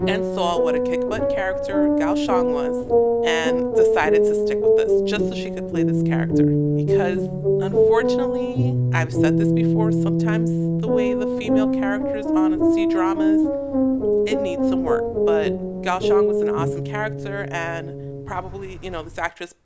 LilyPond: \new Staff \with { instrumentName = "tuba" } { \time 4/4 \tempo 4 = 105 fis4 b4 cis'4 d'4 | b4 ais4 b8 a8 gis4 | a8 g8 fis4 e4 d4 | g8 fis8 g8 a8 b4 b,4 |
e2. b4 | c'4 cis'8 dis'8 e'4 dis'8 cis'8 | c'8 gis8 cis'8 c'8 ais8 gis8 fis4 | gis4 cis2. | }